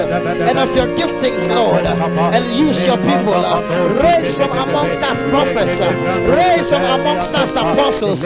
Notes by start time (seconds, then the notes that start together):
0.00 C#4 F4 G#4 C#5
0.43 C4
0.82 A#3 A#4
1.22 F#4 C5
1.63 F3 G#4 C#5
2.46 F#3 A#4 D#5
3.29 G#3 G#4 C5
4.08 C#3 C#5 F5
4.90 C#4
5.53 A3 F4 C5
6.36 A#3 A#4 C#5
7.19 C4 D#4 D#5
7.62 A4